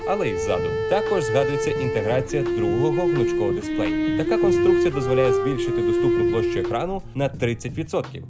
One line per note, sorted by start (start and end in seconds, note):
0.00 2.28 A4
2.29 3.60 F4
3.62 4.25 D#4
4.25 4.90 F4
4.92 5.55 G4
5.55 6.86 F4